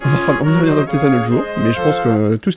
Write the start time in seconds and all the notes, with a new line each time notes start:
0.00 C#4 F4 G#4 C#5
0.42 F#3 F#4 A#4
0.65 C5 D#5
0.86 C#3 G#4 C#5 F5
1.30 G#3 C5 D#5
1.74 F3 A4 F5